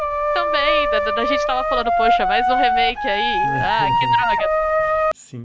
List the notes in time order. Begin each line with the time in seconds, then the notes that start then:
0.00 D5
1.46 D#5
1.83 F5
2.17 F#5
2.95 G#5
3.69 A#5
4.38 D#5